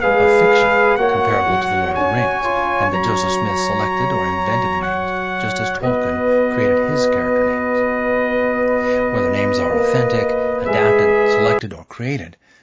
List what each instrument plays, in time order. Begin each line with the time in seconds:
0.00 tuba G#3, trombone G#4, flute B4, trumpet F5
0.96 tuba A#3, trombone F#4, flute C#5, trumpet F#5
1.46 tuba F#3
1.94 tuba C#4, trumpet G#5
2.43 trombone F4
2.90 tuba F#3, trombone F#4, trumpet A#5
4.82 trumpet F#5
5.81 tuba B3, flute B4, trumpet D#5
9.69 tuba A#3
10.64 tuba G#3, trombone G#4, trumpet E5